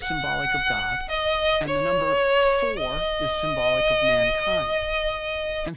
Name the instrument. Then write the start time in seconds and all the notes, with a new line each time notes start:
violin
0.01 F#5
1.08 D#5
1.67 C#5
2.76 D#5